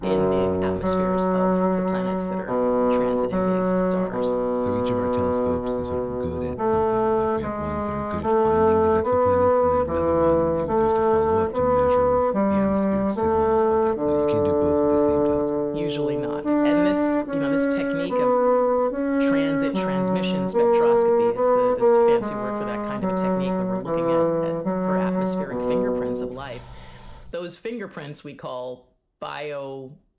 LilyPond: \new Staff \with { instrumentName = "bassoon" } { \time 4/4 \tempo 4 = 73 fis,4 fis2 b,4 | fis4 b,2. | a4 gis4 a4 b4 | e4 a4 b4 g4 |
a4 d2. | d'4 cis'4 b4 cis'4 | fis4 ais4 b8 ais8 gis4 | fis4 e4 fis4 b,4 | }